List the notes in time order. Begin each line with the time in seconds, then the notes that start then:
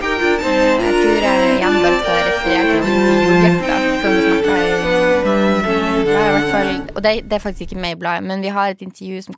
0.00 D#4 G4 A#4 G5
0.19 D4 F4
0.37 C4 D#4 C5 A5
0.78 D4 F4 A#4 A#5
1.21 C4 E4 C5
1.59 D4 F4 D5 A5
1.83 C4
2.02 A#3 A#4 G5
2.42 E4 C5
2.62 A3
2.81 G3 F4 A5
3.23 F3
3.59 C4 D#4 G5
4.02 C#4 E4 A4
4.42 D4 F#5
4.81 B3 B4
5.23 G3 E5
5.62 A3 C#4 A4
6.02 D3 D4 F#5
6.45 C#4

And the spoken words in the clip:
Eh, Jeg tror jeg igjen bare skal referere til noen intervjuobjekter som snakka i, i bladet, i hvert fall. Og det, det er faktisk ikke med i bladet, men vi har et intervju som